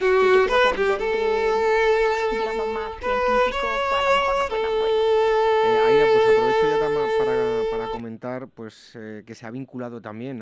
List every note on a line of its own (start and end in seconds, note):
0.00 0.48 F#4
0.48 0.73 B4
0.76 0.98 G4
0.98 2.98 A4
3.01 3.51 B4
3.51 4.49 C#5
4.49 7.99 A4